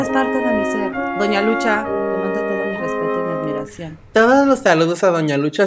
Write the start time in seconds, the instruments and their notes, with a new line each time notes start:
0.00 tuba C4, horn G#4, trumpet D#5
0.06 trombone D#4
0.48 horn F#4
0.92 trombone C#4, tuba C#4, horn F4, trumpet F5
1.83 tuba G3, horn A#4, trumpet D#5
2.73 tuba G#3, trombone C4, horn G#4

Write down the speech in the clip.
Es parte de mi ser. Doña Lucha, te mando todo mi respeto y mi admiración. Todos los saludos a Doña Lucha.